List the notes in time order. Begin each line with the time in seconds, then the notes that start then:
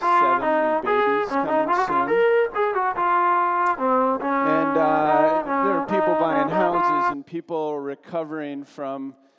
0.01 F4
0.41 D#4
0.85 G#4
1.29 C#4
1.47 D#4
1.67 F4
1.77 F#4
1.88 F4
2.07 A#4
2.55 G#4
2.74 F#4
2.96 F4
3.78 C4
4.21 C#4
5.05 D#4
5.45 C#4
5.88 D#4
6.28 C#4
6.50 D#4
6.72 F4